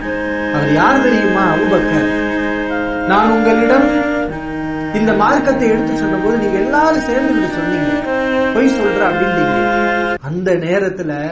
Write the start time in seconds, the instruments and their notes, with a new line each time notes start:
0.00 cello G#3 D#4, clarinet C5 G#5
2.69 clarinet F5
3.21 cello A#3 D4, clarinet A#4
4.27 cello D#3 D#4, clarinet G5
6.98 cello D#4
7.50 cello D4
8.03 cello C4, clarinet C5
8.56 cello A#3
9.10 cello G#3 F4, clarinet F5